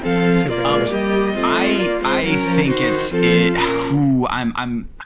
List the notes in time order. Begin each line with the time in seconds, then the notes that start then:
0.00 F3 C4 A4 F5
0.47 A#3 F4 D5
0.68 G#3
0.89 G3 G4 D#5
1.33 A3 C4 F4
1.77 A#3 D5
2.01 G#3 C4 C5
2.23 F#3 C#4 A#4
2.44 F3
2.64 D#3 D#4 F#4 C5
3.10 F3 C4 F4 A4
3.56 A#2 C#4 A#4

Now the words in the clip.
souvenirs. I I think it's it. Who I'm I'm